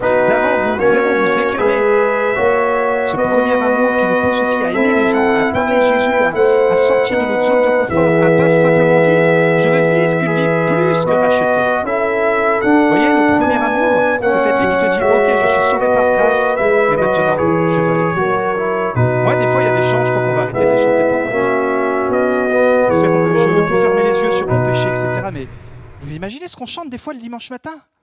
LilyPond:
<<
  \new Staff \with { instrumentName = "trumpet" } { \time 4/4 \tempo 4 = 76 b'4 cis''4 e''2 | dis''2 e''8 fis''8 g''4 | fis''2 e''2~ | e''2 dis''4 e''4 |
fis''4 gis''4 fis''4 e''4 | dis''4 e''8 dis''8 cis''2 | b'2 e''2 | dis''4 cis''2 b'4 | }
  \new Staff \with { instrumentName = "horn" } { \time 4/4 fis'2 b'4 cis''4 | b'2 a'4 b'4 | c''4 b'4 gis'2~ | gis'4 b'2 a'4~ |
a'4 b'4 cis''2 | b'2. ais'4 | fis'2 e'4 fis'4~ | fis'4 gis'4 fis'2 | }
  \new Staff \with { instrumentName = "trombone" } { \time 4/4 dis'4 cis'4 gis'4 fis'4~ | fis'2 e'2~ | e'4 dis'4 b2~ | b4 gis'4 fis'4 e'4 |
d'2 cis'4 fis'4~ | fis'4 e'8 fis'8 gis'4 fis'8 e'8 | dis'2 b4 cis'4~ | cis'8 b4 ais16 gis16 ais4 dis'4 | }
  \new Staff \with { instrumentName = "tuba" } { \time 4/4 b4 ais4 gis4 ais4 | b2 c'4 b4 | a4 b4 e2~ | e2 b4 cis'4 |
d'4 b4 ais8 fis8 gis8 ais8 | b8 ais8 gis8 fis8 e4 fis4 | b,2 gis4 ais4 | b4 e4 fis4 b,4 | }
>>